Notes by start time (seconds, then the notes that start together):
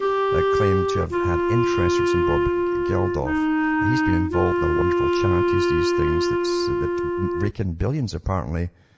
0.00 G4
1.10 F4
3.22 D#4
4.29 F4